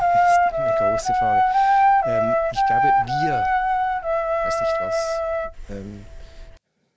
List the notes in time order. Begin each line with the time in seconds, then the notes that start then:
0.00 F5
0.51 E5
1.02 F#5
1.52 G5
2.02 E5
2.55 G5
3.06 F#5
4.02 E5